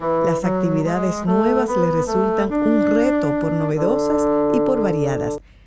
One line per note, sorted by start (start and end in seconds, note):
0.00 0.41 E3
0.42 0.83 F#3
0.84 1.25 G#3
1.26 1.67 A3
1.67 2.06 B3
2.06 2.47 A3
2.49 3.73 D4
3.75 5.38 D3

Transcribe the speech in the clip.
Las actividades nuevas le resultan un reto por novedosas y por variadas.